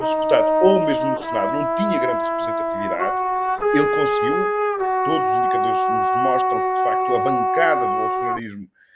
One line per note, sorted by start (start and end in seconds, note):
0.00 1.20 D#4
1.21 2.99 E4
2.99 3.59 F#4
3.60 4.79 G#4
4.79 8.39 F#4